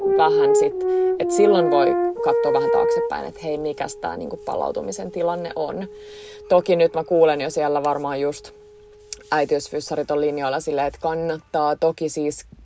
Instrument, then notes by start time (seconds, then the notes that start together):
horn
0.00 G4
0.22 G#4
0.70 F#4
1.18 F4
2.16 A#4
3.12 G#4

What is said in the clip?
vähän sit, että silloin voi katsoa vähän taaksepäin, että hei, mikä tämä niin palautumisen tilanne on. Toki nyt mä kuulen jo siellä varmaan just äitiysfyssarit on linjoilla silleen, että kannattaa toki siis